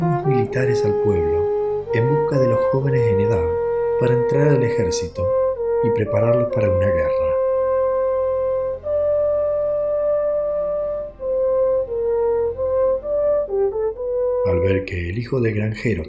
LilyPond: \new Staff \with { instrumentName = "horn" } { \time 4/4 \tempo 4 = 129 f'8 g'8 gis'2. | ais'4 c''4 ais'2~ | ais'2. c''4 | ais'4 d''4 c''2~ |
c''2. d''4~ | d''1 | c''4. ais'4. c''4 | d''4 g'8 a'8 b'2 | }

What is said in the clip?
unos militares al pueblo en busca de los jóvenes en edad para entrar al ejército y prepararlos para una guerra. Al ver que el hijo del granjero